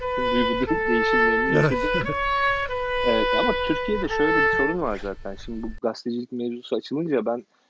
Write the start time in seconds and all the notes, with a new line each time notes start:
0.00 B4
0.66 A4
1.70 B4
2.04 C#5
2.68 B4
4.08 A4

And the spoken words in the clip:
Tüm duygu değişimlerini yaşadım. Evet, ama Türkiye'de şöyle bir sorun var zaten. Şimdi bu gazetecilik mevzusu açılınca ben